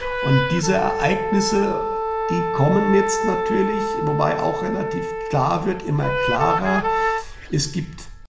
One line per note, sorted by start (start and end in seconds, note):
0.00 0.62 B4
0.62 6.00 A4
6.02 6.39 B4
6.39 6.59 A4
6.63 6.82 G#4
6.82 7.23 A4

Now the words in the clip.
und diese Ereignisse, die kommen jetzt natürlich, wobei auch relativ klar wird, immer klarer, es gibt